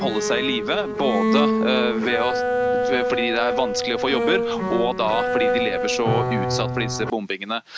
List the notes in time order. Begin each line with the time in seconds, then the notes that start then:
0.00 G#3
1.01 A3
2.05 B3
4.09 A#3
4.59 F#3
5.10 B3
6.06 B2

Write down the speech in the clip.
holde seg i live. Både ved å fordi det er vanskelig å få jobber, og da fordi de lever så utsatt for disse bombingene.